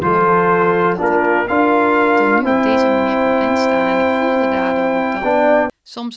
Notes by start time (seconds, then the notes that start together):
0.00 F3 F4 A4 C5
0.97 A#3 D4 F4 A#4
1.47 D4 F4 A#4 F5
2.41 C4 E4 C5 G5
5.23 B3 D4 D5